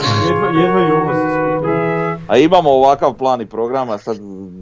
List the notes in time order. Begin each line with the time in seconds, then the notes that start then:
0.00 C#3 F4 G#4 C#5
0.53 F#3 F#4 A#4
0.80 E3
1.06 D#3 B4
1.62 E3 G#4 E5